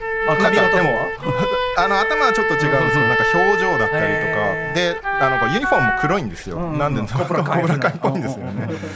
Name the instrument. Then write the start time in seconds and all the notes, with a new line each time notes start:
oboe
0.00 A4
1.22 B4
1.78 A4
5.03 G4
5.61 F#4